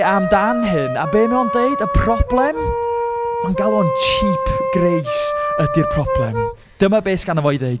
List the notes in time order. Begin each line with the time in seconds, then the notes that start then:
0.00 D#5
1.00 C#5
2.25 B4
2.51 A#4
3.53 C5
5.03 D5
6.03 C5
6.31 A#4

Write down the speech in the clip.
amdan hyn. A be mae o'n deud? Y problem? Mae'n galw o'n cheap grace ydy'r problem. Dyma beth gan fo i ddeud.